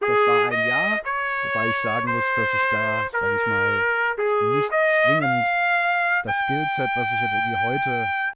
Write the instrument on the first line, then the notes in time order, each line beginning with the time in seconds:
trumpet
0.01 G#4
0.50 D#5
1.04 C#5
2.06 C5
3.13 A#4
4.18 G#4
4.70 D#5
5.20 F5
6.26 G5